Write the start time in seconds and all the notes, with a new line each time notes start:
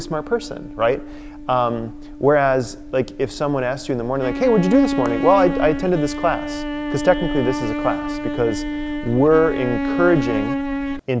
0.00 D4
4.19 C#4
5.93 D4
9.30 C#4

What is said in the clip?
smart person, right? Um, whereas, like, if someone asked you in the morning, like, hey, what'd you do this morning? Well, I, I attended this class because technically this is a class because we're encouraging in